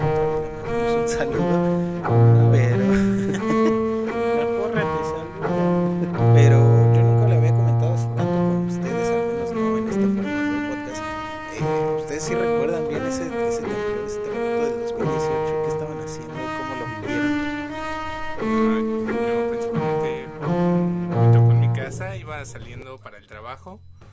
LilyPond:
\new Staff \with { instrumentName = "double bass" } { \time 4/4 \tempo 4 = 88 dis4 ais4 f4 ais,4 | g4 a4 ais4 dis4 | f4 ais,2. | f4 ais4 a8 g8 d'4 |
dis'4 dis4 ais4 c'8 ais8 | gis4 ais4 dis2 | dis'4 d'4 dis'4 a4 | ais4 dis4 f4 ais,4 | }